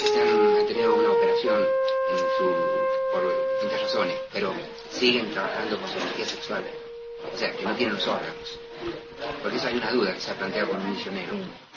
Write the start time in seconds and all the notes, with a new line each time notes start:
0.00 G#4
0.74 A#4
1.45 C5
4.33 A#4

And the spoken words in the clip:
que se han, han tenido una operación en su, por distintas razones, pero siguen trabajando con su energía sexual, o sea, que no tienen los órganos. Porque eso hay una duda que se ha planteado por un misionero,